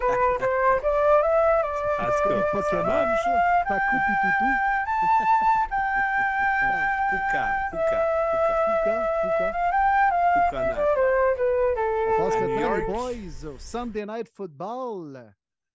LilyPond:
\new Staff \with { instrumentName = "flute" } { \time 4/4 \tempo 4 = 148 b'4 c''4 d''4 e''4 | d''2. e''4 | f''4 g''2. | a''2 g''2~ |
g''2. e''4~ | e''2.~ e''8 f''8 | g''4 f''4 e''8 d''8 c''4 | b'4 a'2. | }